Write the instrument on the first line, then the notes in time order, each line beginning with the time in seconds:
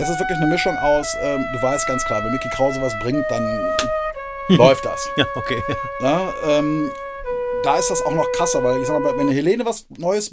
flute
0.00 F#5
1.02 E5
3.10 D#5
4.14 C#5
7.24 B4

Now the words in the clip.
Es ist wirklich eine Mischung aus, ähm, du weißt ganz klar, wenn Mickey Krause was bringt, dann läuft das. Ja, okay. Na, ähm, da ist das auch noch krasser, weil ich sag mal, wenn eine Helene was Neues